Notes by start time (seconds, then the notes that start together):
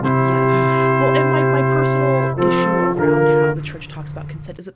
0.00 C3 E4 G4 C5
2.36 F3 C4 F4 A4
2.97 D3 A#3 A#4